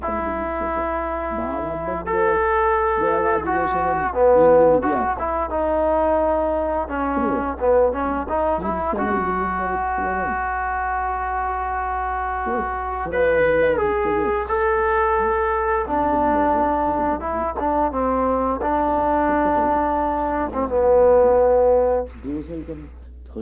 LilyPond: \new Staff \with { instrumentName = "trombone" } { \time 4/4 \tempo 4 = 87 e'2. a'4~ | a'4 fis'4 b4 fis'8 e'8 | dis'2 cis'4 b8 cis'8 | dis'8 e'8 fis'2.~ |
fis'2. b'4 | gis'4 a'2 d'4~ | d'4 e'8 d'8 c'4 d'4~ | d'4.~ d'16 c'16 b2 | }